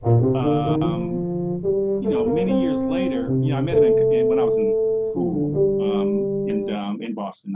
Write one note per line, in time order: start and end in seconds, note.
0.04 0.21 A#2
0.21 0.41 C3
0.41 0.62 D3
0.66 0.82 D#3
0.82 1.63 F3
1.63 2.04 G3
2.04 2.25 A3
2.26 2.46 A#3
2.48 3.27 C4
3.27 3.68 C3
3.71 5.15 A3
5.15 5.33 F3
5.33 5.53 D3
5.54 6.75 G3